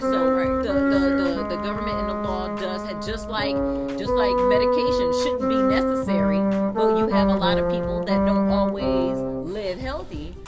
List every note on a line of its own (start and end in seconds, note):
0.00 0.66 C4
0.66 1.33 C#4
1.34 3.36 G#3
3.36 4.04 C#3
4.04 5.38 B3
5.38 6.05 C4
6.05 6.72 G3
6.74 7.07 A3
7.09 7.39 G3
7.39 8.07 F3
8.07 8.74 G3
8.77 9.45 C3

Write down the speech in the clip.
So right. the the, the the government and the law does have just like just like medication shouldn't be necessary, but you have a lot of people that don't always live healthy.